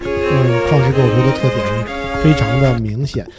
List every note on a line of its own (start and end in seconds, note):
0.00 0.23 C#4
0.00 0.93 F4
0.00 0.48 G#4
0.00 0.92 C#5
0.23 0.46 C4
0.46 0.91 A#3
0.46 0.92 A#4
0.91 1.38 C4
0.91 1.40 D#4
0.91 1.15 G#4
0.91 1.85 D#5
1.19 1.38 A#4
1.38 1.86 G#3
1.38 2.78 G#4
1.38 1.85 C5
1.86 2.78 C#4
1.86 2.78 C#5
1.86 2.78 F5